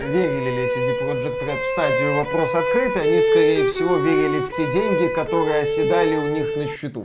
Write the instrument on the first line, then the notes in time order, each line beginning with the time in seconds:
violin
0.00 B4
1.48 C5
2.24 B4
3.00 A4
3.55 G4
3.74 F#4
4.51 B4
5.26 A4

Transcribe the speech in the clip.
Верили ли CD Projekt Red в стадию? Вопрос открытый. Они, скорее всего, верили в те деньги, которые оседали у них на счету.